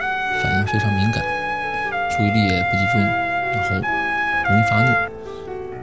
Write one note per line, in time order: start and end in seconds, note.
0.00 0.63 F#5
0.65 1.91 G#5
1.91 3.81 F5
3.82 4.44 G#5
4.44 5.07 F5